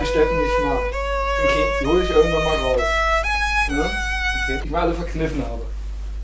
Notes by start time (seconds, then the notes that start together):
0.00 B4
0.91 C#5
1.84 D#5
2.77 E5
3.23 G#5
3.69 F#5